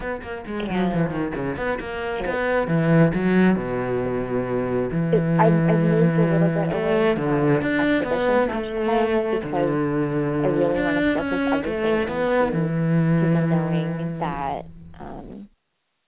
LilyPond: \new Staff \with { instrumentName = "cello" } { \time 4/4 \tempo 4 = 134 b8 ais8 gis8 fis8 e8 dis8 cis8 b8 | ais4 b4 e4 fis4 | b,2. e4~ | e2. a4 |
d4 d'4 b4 a4~ | a4 d2. | d'4 cis'4 a4 b4 | e1 | }